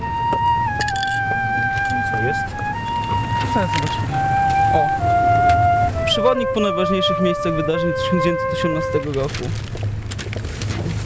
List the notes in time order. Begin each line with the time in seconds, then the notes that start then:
0.00 A#5
0.67 G#5
0.90 G5
2.51 G#5
2.73 A#5
4.09 G5
4.99 F5
5.93 E5
6.12 D5
6.34 C5
6.57 D5
7.71 C5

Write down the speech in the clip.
Co jest? Zaraz zobaczymy. O. Przewodnik po najważniejszych miejscach wydarzeń 1918 roku.